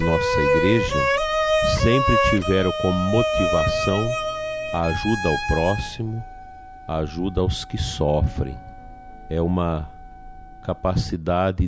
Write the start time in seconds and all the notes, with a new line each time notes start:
0.00 B4
0.89 C#5
1.17 D#5
1.78 C#5
2.41 D#5
4.83 G#5
6.00 F#5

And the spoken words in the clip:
nossa igreja sempre tiveram como motivação a ajuda ao próximo, a ajuda aos que sofrem. É uma capacidade